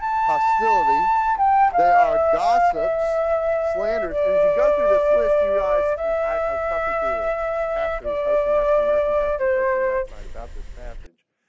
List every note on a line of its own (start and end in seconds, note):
0.00 1.36 A5
1.37 1.71 G5
1.72 2.04 F5
2.04 2.38 E5
2.38 2.72 F5
2.73 4.09 E5
4.09 5.96 D5
5.96 8.01 E5
8.03 9.38 D5
9.38 10.07 C5